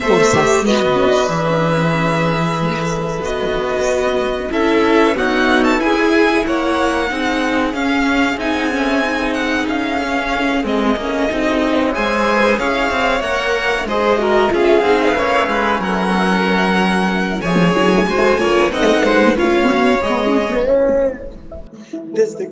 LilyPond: <<
  \new Staff \with { instrumentName = "violin" } { \time 4/4 \tempo 4 = 93 e''4 dis''4 e''2~ | e''4 dis''2 e''4 | fis''8. a''16 gis''4 fis''2 | f''4 gis''4. fis''8 f''4~ |
f''8 dis''2 gis''4 f''8~ | f''8 fis''4 dis''4 f''4.~ | f''8 fis''2~ fis''8 gis''4~ | gis''4 fis''4 f''4 dis''4 | }
  \new Staff \with { instrumentName = "violin" } { \time 4/4 c''4 b'2.~ | b'2. a'4 | fis'4 gis'4 cis''4 gis'4~ | gis'1~ |
gis'2~ gis'8 c''4 cis''8~ | cis''4. c''8 ais'8 gis'4 cis''8 | b'8 ais'2~ ais'8 cis''4 | c''8 cis''8 dis''8 c''8 cis''2 | }
  \new Staff \with { instrumentName = "viola" } { \time 4/4 a'8 g'8 fis'4 gis'2~ | gis'4 fis'2 e'4 | b4 e'2 dis'4 | cis'4 dis'8 cis'8 dis'4. cis'8~ |
cis'8 c'8 cis'8 dis'4 gis'4.~ | gis'8 ais'4 gis'8 fis'8 f'8 dis'8 cis'8~ | cis'2. gis'4 | fis'8 f'8 dis'4 f'8 fis'8 gis'4 | }
  \new Staff \with { instrumentName = "cello" } { \time 4/4 a4 b4 e2~ | e4 b2 cis'4 | dis'4 e'4 ais4 c'4 | cis'4 c'2 cis'4~ |
cis'8 gis8 ais8 c'4 gis4 cis'8 | c'8 ais4 gis4 cis'8 c'8 ais8 | gis8 fis2~ fis8 f8 fis8 | gis8 ais8 c'8 gis8 cis'4 gis4 | }
>>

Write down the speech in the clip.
por saciarnos. Gracias Espíritu Santo. Desde